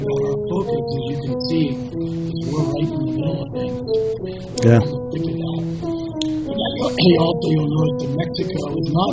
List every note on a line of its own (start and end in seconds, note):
0.00 0.64 G#3
0.64 1.27 A#3
1.27 1.91 B3
1.91 2.56 E3
2.57 2.90 E4
2.90 3.19 D#4
3.19 3.51 C#4
3.53 3.85 B3
3.86 4.18 A3
4.20 4.52 F#3
4.55 5.15 B3
5.15 5.79 E3
5.82 6.11 E4
6.11 6.43 D#4
6.45 6.78 C#4
6.78 7.08 B3
7.08 7.72 A#3
7.76 8.38 B3
8.38 8.70 F#3
8.70 9.03 E3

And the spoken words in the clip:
about our focus, as you can see, is we're right in the middle of things. Yeah. The thick of that. But now hey, also, you'll notice that Mexico is not